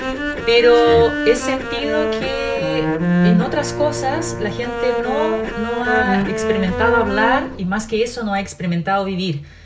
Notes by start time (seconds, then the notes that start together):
0.00 C4
0.16 D4
0.39 A#3
0.59 D#4
1.01 D4
1.39 C4
1.62 A#3
1.82 A3
2.24 A#3
2.60 D#3
3.00 F3
3.45 A#2
4.63 A#3
5.03 A3
5.50 A#3
5.85 A3
6.05 G3
6.27 A3
6.68 B3
7.06 C4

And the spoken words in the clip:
Pero he sentido que en otras cosas la gente no, no ha experimentado hablar y más que eso no ha experimentado vivir,